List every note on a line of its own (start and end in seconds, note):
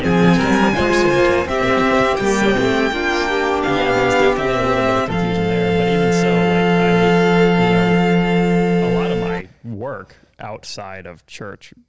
0.00 0.39 F3
0.00 0.72 C4
0.00 0.36 G#4
0.00 1.48 G#5
0.36 0.75 G3
0.36 0.72 A#4
0.75 1.10 G#3
0.75 1.45 F4
0.75 1.47 C5
1.10 1.45 A#3
1.45 2.17 C4
1.45 2.18 C4
1.45 2.92 G4
1.45 2.16 E5
2.16 2.55 G3
2.16 2.55 A#3
2.16 3.61 G5
2.55 2.91 A3
2.55 2.91 C4
2.91 3.63 A#3
2.91 4.37 D4
2.91 3.28 F4
3.28 5.07 G4
3.62 4.36 B3
3.62 4.34 F5
4.36 5.08 C4
4.36 9.41 C4
4.36 5.09 E5
5.07 9.41 F3
5.07 9.41 A4
5.07 9.41 F5